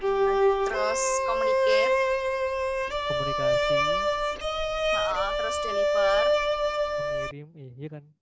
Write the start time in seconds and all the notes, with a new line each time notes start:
0.00 G4
0.73 C5
2.90 D5
4.41 D#5
5.15 D5